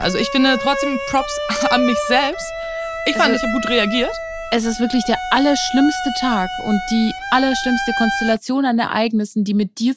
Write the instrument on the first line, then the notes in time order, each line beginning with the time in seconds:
violin
0.01 C#5
1.16 D5
2.32 E5
4.62 F#5
7.20 G5